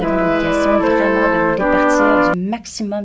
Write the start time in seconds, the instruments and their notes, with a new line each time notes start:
0.00 bassoon G#3, clarinet E4, oboe B4, flute E5
0.43 flute D5
0.78 bassoon A3, oboe A4, flute C5
1.57 bassoon B3, clarinet D4, oboe G4, flute D5
1.97 oboe F4